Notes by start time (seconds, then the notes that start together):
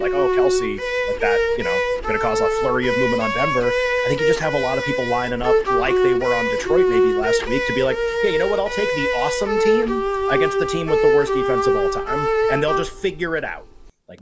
0.00 F#4
0.77 B4
1.20 A#4
1.59 B4
2.03 A4
2.83 B4
3.21 C#5
3.62 B4
4.18 A#4
4.41 B4
5.44 A4
5.65 G4
5.86 F#4
6.20 B4
6.64 F#4
7.23 A#4
7.46 B4
7.87 A#4
8.65 B4
9.46 A4
9.87 G4
10.87 A4
11.26 G4
12.06 A4
12.67 G4